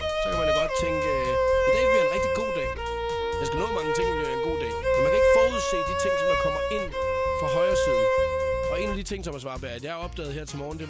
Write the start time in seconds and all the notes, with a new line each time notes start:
0.00 D#5
0.68 C5
2.76 A#4
4.82 C5
5.50 C#5
6.92 C5